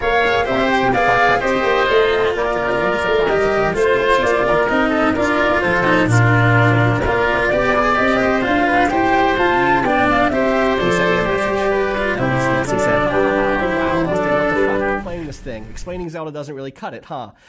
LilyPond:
<<
  \new Staff \with { instrumentName = "flute" } { \time 4/4 \tempo 4 = 128 f''4 e''8 g''8 f''4 dis''4~ | dis''4 d''2 dis''4 | c''4 d''4 dis''4 d''4 | c''4 ais'2 d''4~ |
d''4 dis''4 f''4 g''4 | a''4 g''8 f''8 e''4 d''4~ | d''2 c''4 d''4 | b'4 c''4 d''4 b'4 | }
  \new Staff \with { instrumentName = "oboe" } { \time 4/4 cis''4 c''4 d''4 c''4~ | c''4 ais'2. | c''4. ais'4 a'8 ais'4 | a'4 f'2 ais'4 |
d''4. c''4 b'8 c''4~ | c''4 d''4 c''2~ | c''4 b'4 g'4 a'4 | g'2 a'4. g'8 | }
  \new Staff \with { instrumentName = "cello" } { \time 4/4 ais'8 gis'8 g'4 gis'4 g'4 | f'2. g'4 | f'2 dis'4 f'4~ | f'8 dis'8 d'2 f'4 |
g'8 gis'8 g'4 f'4 g'4 | f'4 d'4 g'4 a'4 | g'4. f'8 e'4 d'4~ | d'4 e'4 d'2 | }
  \new Staff \with { instrumentName = "tuba" } { \time 4/4 ais4 c'4 b4 c'8 ais8 | a4 ais4. a8 g4 | a4 ais4 c'4 d'8 dis'16 ais16 | f4 ais,2 ais4 |
b4 c'4 d'4 e'4 | f'4 b4 c'4 f4 | g2 c4 fis4 | g4 fis8 e8 fis4 g4 | }
>>